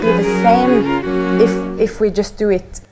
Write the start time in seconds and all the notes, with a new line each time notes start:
0.00 F3 C#4 G#4 B4
0.23 F#3 A#4
0.42 F#4
0.63 C#3 G#4
0.84 F4 A#4
1.01 F#3 A#3 C#4 F#4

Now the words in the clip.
be the same if if we just do it